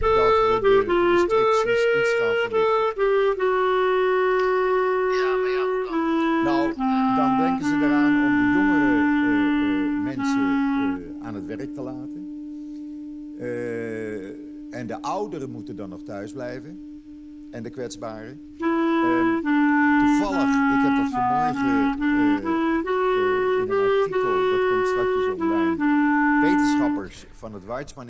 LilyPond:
\new Staff \with { instrumentName = "clarinet" } { \time 4/4 \tempo 4 = 71 a'8. g'16 f'8 a'8 ais'4 a'8 g'8 | fis'2. e'4 | c'4 d'2. | cis'4 d'2.~ |
d'1~ | d'2 e'4 d'4 | cis'4 b8 cis'8 d'8 e'8 fis'4 | g'8 fis'4. e'8 d'4. | }